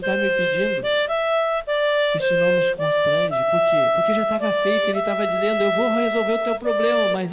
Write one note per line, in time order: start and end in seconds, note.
0.02 0.83 C5
0.83 1.08 D5
1.08 1.63 E5
1.66 2.20 D5
2.20 2.75 C5
2.78 3.30 D5
3.30 4.40 E5
4.40 4.93 D5
4.93 6.59 E5
6.64 7.16 D5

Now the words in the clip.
está me pedindo. Isso não nos constrange. Por quê? Porque já estava feito, ele estava dizendo, eu vou resolver o teu problema, mas